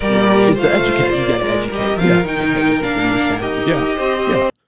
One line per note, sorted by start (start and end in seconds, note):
0.00 0.56 G3
0.00 0.55 G4
0.00 0.54 A#4
0.00 0.55 D5
0.54 1.13 A3
0.54 1.68 F4
0.54 1.38 C5
0.54 1.10 F5
1.10 1.40 A#3
1.10 1.67 D5
1.40 1.68 G#3
1.40 3.95 A#4
1.71 1.96 G3
1.71 1.99 G4
1.71 1.98 D#5
1.96 2.24 F3
1.96 2.24 F4
1.96 2.26 F5
2.24 2.81 D#3
2.24 2.81 D#4
2.24 2.82 G5
2.82 3.40 A#3
2.82 3.39 D4
2.82 3.39 F5
3.40 3.98 D#4
3.40 4.50 G4
3.40 4.50 D#5
3.95 4.50 C4
3.95 4.50 C5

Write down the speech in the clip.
You know what I mean? Is to educate. you got to educate. yeah. Like, hey, this is the new sound. Yeah, yeah.